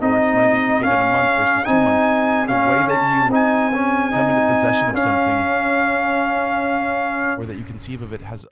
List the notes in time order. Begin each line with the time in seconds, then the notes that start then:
0.00 C4 D#4 G#4 D#5
0.82 C#4 F5
1.64 C4 D#4 G#5
2.47 C#4 F5
2.89 A5
3.28 C4 D#4 G#5
3.73 C#4
4.11 D#4
4.93 C#4 F5